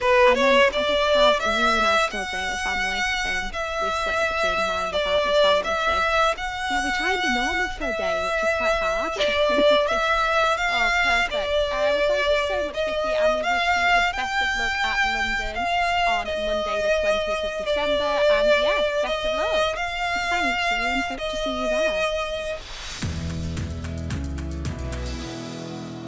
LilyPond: \new Staff \with { instrumentName = "violin" } { \time 4/4 \tempo 4 = 85 b'8 cis''8 d''4 e''4 fis''4~ | fis''4 e''2 d''4 | e''4 fis''2 e''4~ | e''4 d''4 e''4 f''4 |
d''2 dis''4 f''4 | g''2 f''4 dis''4~ | dis''4 d''2 dis''4 | f''2 dis''2 | }